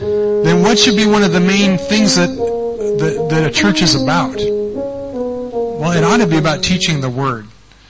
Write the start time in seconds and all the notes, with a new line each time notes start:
0.00 G#3
1.60 C#4
1.96 C4
2.38 A#3
2.77 G#3
3.14 A#3
3.56 D#4
3.95 C4
4.33 G#3
4.74 C#4
5.13 B3
5.52 A#3
5.93 G#3
6.31 F#3